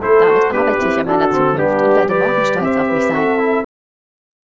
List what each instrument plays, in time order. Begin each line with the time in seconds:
0.00 tuba A3, trombone E4, horn A4, trumpet C5
0.28 trombone F#4
0.50 tuba B3, horn D4, trombone G4, trumpet B4
0.78 tuba C4, horn E4
1.04 tuba D4, trombone D4, horn F#4, trumpet A4
1.30 tuba D3, trombone C4
1.56 tuba G3, trombone B3, horn D4, trumpet G4
2.07 trombone G4, horn B4, trumpet D5
2.59 tuba C4, horn C5, trumpet E5
2.88 horn B4
3.13 trombone F#4, horn A4
3.38 trombone E4